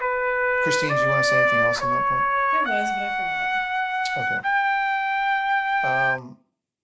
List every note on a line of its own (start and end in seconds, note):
0.00 0.88 B4
0.89 1.77 D5
1.80 2.65 C#5
2.65 4.42 F#5
4.42 6.18 G5